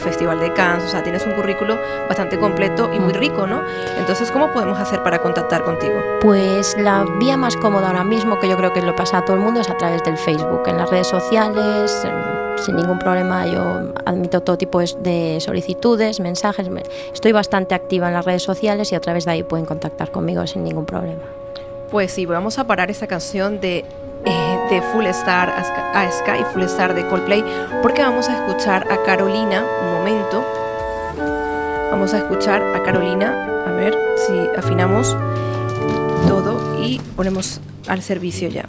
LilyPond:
<<
  \new Staff \with { instrumentName = "trumpet" } { \time 4/4 \tempo 4 = 52 e''2. cis''4 | dis''2 cis''2~ | cis''4 dis''4 f''4 fis''4 | gis''1~ |
gis''1~ | gis''4 ais''8 gis''4. fis''4 | gis''4 a''2 fis''4 | e''8 fis''16 g''16 fis''4 e''8 d''4. | }
  \new Staff \with { instrumentName = "horn" } { \time 4/4 b'4 cis''4 b'4 ais'4 | b'2. ais'4~ | ais'4 b'2 cis''4~ | cis''1~ |
cis''1~ | cis''2~ cis''8 b'8 a'4 | b'4 cis''2 a'4 | b'4 a'4 g'8 fis'4. | }
  \new Staff \with { instrumentName = "trombone" } { \time 4/4 gis'2. fis'4~ | fis'4 gis'2 fis'4~ | fis'2 gis'4 cis'4 | f'1~ |
f'1~ | f'4 fis'4 f'4 cis'4 | d'4 e'2 d'4~ | d'4. b8 cis'4 a4 | }
  \new Staff \with { instrumentName = "tuba" } { \time 4/4 e'8 dis'8 cis'4 e4 fis4 | b8 ais8 gis8 fis8 e4 fis4~ | fis4 b4 gis4 fis4 | cis'1~ |
cis'1~ | cis'4 ais4 cis'4 fis4 | b4 a2 d'4 | g4 a4 a,4 d4 | }
>>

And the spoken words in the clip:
Festival de Cannes, o sea, tienes un currículo bastante completo y muy Mm. rico, ¿no? Entonces, ¿cómo podemos hacer para contactar contigo? Pues la vía más cómoda ahora mismo, que yo creo que lo pasa a todo el mundo, es a través del Facebook. En las redes sociales, em, sin ningún problema, yo admito todo tipo de solicitudes, mensajes. Estoy bastante activa en las redes sociales y a través de ahí pueden contactar conmigo sin ningún problema. Pues sí, vamos a parar esa canción de, eh, de Full Star a Sky, Full Star de Coldplay, porque vamos a escuchar a Carolina, un momento. Vamos a escuchar a Carolina, a ver si afinamos todo y ponemos al servicio ya.